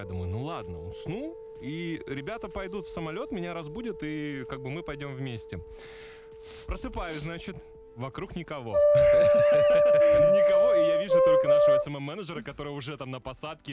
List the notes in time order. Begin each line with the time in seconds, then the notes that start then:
0.00 A4
8.72 D5
11.08 C5
11.45 D5